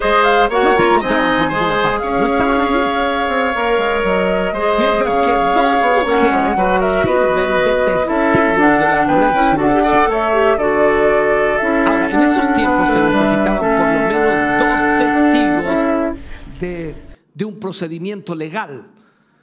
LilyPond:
<<
  \new Staff \with { instrumentName = "flute" } { \time 4/4 \tempo 4 = 119 dis''8 f''8 fis''8 ais''8 gis''2 | f''1 | dis''2 f''2 | fis''4. e''8 dis''2 |
e''4 fis''4 g''4 fis''4 | e''4 d''2 e''4 | fis''2 e''2 | fis''2. e''4 | }
  \new Staff \with { instrumentName = "oboe" } { \time 4/4 c''4 cis''4 dis''4 c''4 | cis''1~ | cis''4 c''4 cis''2~ | cis''4 b'8 ais'8 b'2 |
a'2 b'4 a'8 d''8 | cis''4 a'2.~ | a'4 b'2 a'4~ | a'1 | }
  \new Staff \with { instrumentName = "clarinet" } { \time 4/4 gis'4 fis'8 f'8 dis'4 gis'4~ | gis'2. ais'4~ | ais'4 gis'2. | cis'4 fis'2. |
e'4 d'4. e'8 fis'16 g'16 a'8~ | a'8 g'8 fis'2 e'4 | d'2. cis'4 | d'2. e'4 | }
  \new Staff \with { instrumentName = "bassoon" } { \time 4/4 gis4 ais4 c'4 gis4 | cis'2~ cis'8 c'8 ais8 gis8 | fis4 gis4 cis4 cis'8 b8 | ais8 gis8 fis4 b2 |
cis'4 d'4 b8 cis'8 d'4 | a4 d2 cis'4 | d'8 cis'8 b8 a8 g4 a4 | d2 d'4 cis'4 | }
>>